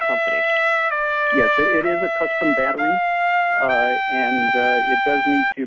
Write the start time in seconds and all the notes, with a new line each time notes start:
0.00 E5
0.90 D5
1.84 E5
2.77 F5
3.68 G5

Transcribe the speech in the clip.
company? Yes, it, it is a custom battery, uh, and uh, it does need to